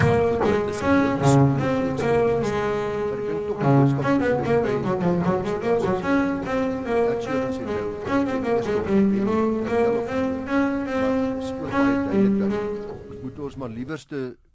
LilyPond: \new Staff \with { instrumentName = "double bass" } { \time 4/4 \tempo 4 = 149 ais4 gis4 cis'4 cis4 | c'4 ais4 gis2~ | gis4 cis4 cis'8 b8 ais8 gis8 | fis8 f8 fis8 gis8 ais8 fis8 cis'4 |
c'4 ais4 c'4 gis4 | cis'8 c'8 ais8 gis8 g4 a4 | ais4 c'4 cis'4 c'4~ | c'4 cis'4 g4 gis4 | }